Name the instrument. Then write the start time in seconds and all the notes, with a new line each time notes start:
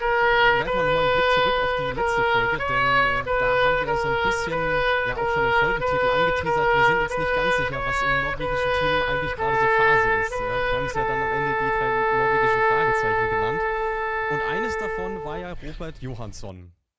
oboe
0.00 A#4
0.65 B4
1.96 A#4
2.58 C#5
3.26 B4
3.86 A#4
4.50 B4
5.16 A#4
5.80 B4
6.44 A#4
7.09 B4
7.71 C#5
8.39 B4
9.37 A4
10.30 B4
10.94 A4